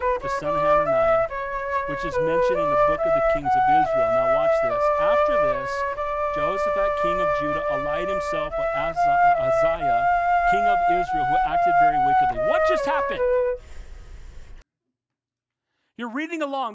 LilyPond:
\new Staff \with { instrumentName = "flute" } { \time 4/4 \tempo 4 = 141 b'8 cis''8 d''4 e''4 cis''4~ | cis''4 b'4 d''4 e''4 | fis''4 e''2 d''4~ | d''4 cis''4 d''2~ |
d''1 | e''4 f''4 e''4 f''4~ | f''2 fis''4 f''4 | fis''4 dis''4 cis''4 b'4 | }